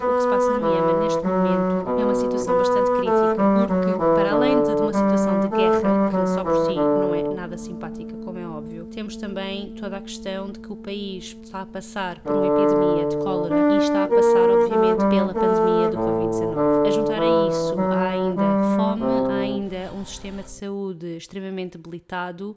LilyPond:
\new Staff \with { instrumentName = "bassoon" } { \time 4/4 \tempo 4 = 98 b4 e4 fis4 b,4 | b4 a8 g8 fis8 e8 d4 | g4 a8 g8 fis8 e8 d4 | a1~ |
a1 | d2 d'4 ais4 | a8 g8 a4 a,4 d4 | e4 fis4 g4 c4 | }